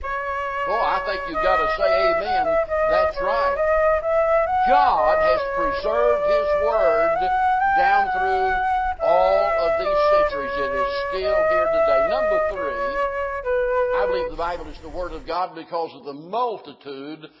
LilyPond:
\new Staff \with { instrumentName = "flute" } { \time 4/4 \tempo 4 = 134 cis''2. dis''4 | e''4 fis''8 e''8 dis''4 cis''4 | dis''4 e''4 fis''4 dis''4 | cis''4 d''2 e''4 |
fis''4 g''4 fis''2 | e''2 d''4 cis''4~ | cis''4 dis''4 e''4 dis''4 | cis''2 b'2 | }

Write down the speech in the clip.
Boy, I think you've got to say amen. That's right. God has preserved His Word down through all of these centuries. It is still here today. Number three, I believe the Bible is the Word of God because of the multitude